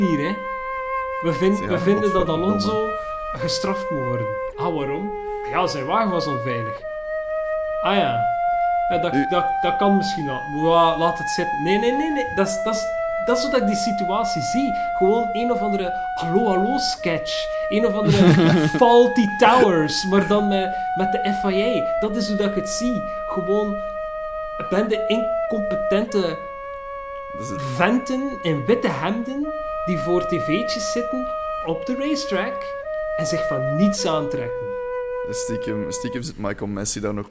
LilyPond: \new Staff \with { instrumentName = "flute" } { \time 4/4 \tempo 4 = 53 c''4. cis''8 dis''4 c''4 | gis'4 cis''4 dis''4 f''4 | g''4 gis''2 e''4 | f''2 fis''4 dis''4 |
gis''2 fis''4 e''8 dis''8~ | dis''2 e''8 dis''8 cis''4~ | cis''2 dis''2 | cis''4 dis''4 b'2 | }